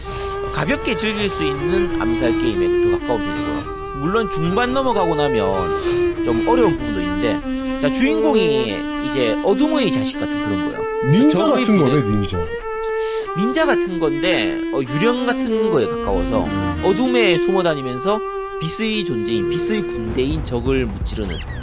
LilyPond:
\new Staff \with { instrumentName = "viola" } { \time 4/4 \tempo 4 = 95 g'4 a'4 g'8 f'8 e'4 | f'8. d'4 g'2 a'16~ | a'8. g'8 f'8 e'4 d'4 c'16~ | c'8. a4 d'4~ d'16 c'4 |
d'4 a'4 g'4. a'16 ais'16 | a'4 g'8 f'8 e'4. d'8 | c'8 a8 ais8 c'8 d'8 dis'8 f'4 | g'2 f'2 | }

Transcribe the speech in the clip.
가볍게 즐길 수 있는 암살 게임에 더 가까운 편이고요. 물론 중반 넘어가고 나면 좀 어려운 부분도 있는데 자 주인공이 이제 어둠의 자식 같은 그런 거예요. 닌자 같은 거네, 닌자. 닌자 같은 건데 어, 유령 같은 거에 가까워서 음. 어둠에 숨어 다니면서 빛의 존재인 빛의 군대인 적을 무찌르는